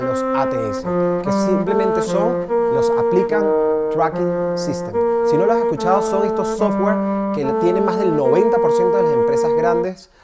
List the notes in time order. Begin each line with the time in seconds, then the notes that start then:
0.00 C4
0.83 F3
1.24 G3
1.65 A3
2.05 F3
2.47 A#3
3.29 D#3
4.11 F3
4.91 A#3
5.76 A3
6.58 G3
7.41 A3
8.22 A#3